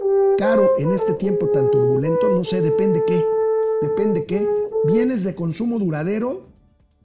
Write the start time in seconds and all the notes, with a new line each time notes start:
0.00 G4
0.41 C5
0.83 B4
0.98 A4
1.23 G#4
2.03 B4
2.45 A4
4.28 G#4
4.71 A4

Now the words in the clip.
caro en este tiempo tan turbulento? No sé, depende qué. Depende qué. Bienes de consumo duradero,